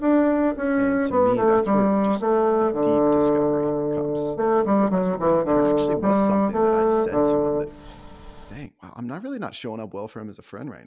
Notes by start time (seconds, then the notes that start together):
0.00 D4
0.56 C#4
1.10 B3
1.35 A3
1.65 G3
2.20 A3
2.73 D3
4.36 A3
4.65 G3
4.90 F#3
5.19 E3
5.44 D3
6.01 G3
6.52 A3
7.11 D3